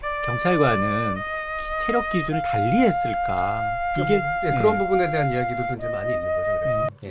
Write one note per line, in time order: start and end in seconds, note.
0.02 1.15 D5
1.15 2.30 D#5
2.31 5.77 F5
5.78 6.89 D#5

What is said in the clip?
경찰관은 체력 기준을 달리 했을까? 이게 뭐, 예, 그런 예. 부분에 대한 이야기들도 이제 많이 있는 거죠. 그래서 예.